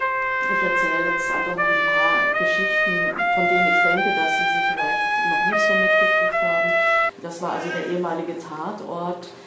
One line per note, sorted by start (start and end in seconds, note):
0.00 1.57 C5
1.57 2.33 D5
2.33 3.12 D#5
3.18 3.97 F5
3.97 4.75 G5
4.76 5.52 G#5
5.52 6.31 D#5
6.32 7.09 E5